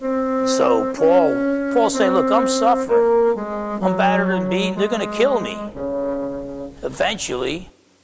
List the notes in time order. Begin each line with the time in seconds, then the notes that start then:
0.00 C4
0.97 C#4
1.92 C4
2.87 A#3
3.35 G#3
3.80 F#3
4.74 G#3
5.74 C#3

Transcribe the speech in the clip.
And so Paul Paul's saying, Look, I'm suffering. I'm battered and beaten. They're going to kill me eventually.